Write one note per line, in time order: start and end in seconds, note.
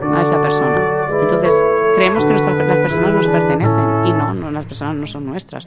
0.00 0.73 D3
0.00 1.10 F#4
0.00 1.08 A4
0.00 1.43 D5
0.74 1.07 F#3
1.07 1.43 G#3
1.07 2.17 E4
1.07 1.81 B4
1.43 2.16 A3
1.43 2.14 C#5
1.81 2.89 A4
2.14 2.89 D3
2.14 2.53 F#4
2.14 3.59 B4
2.53 2.87 B3
2.87 3.60 E3
2.87 3.23 E4
2.87 3.60 G#4
3.25 3.61 D4
3.60 4.32 A2
3.60 4.33 C#4
3.60 4.32 E4
3.60 4.35 A4